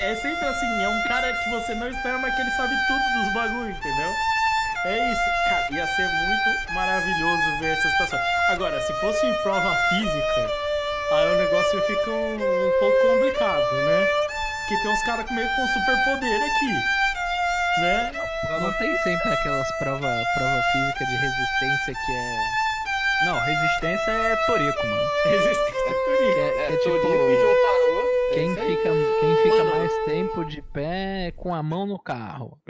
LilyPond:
\new Staff \with { instrumentName = "violin" } { \time 4/4 \tempo 4 = 63 f''2 g''2 | a''4 f''4 g''4 gis''4 | g''8 f''8 dis''4 f''8 dis''8 d''4~ | d''4 c''4 d''4 a''4 |
g''4 a''8 g''8 f''4 e''4~ | e''4 f''4 g''4 a''4 | g''8 f''8 e''4 d''4 c''4 | b'2 a'2 | }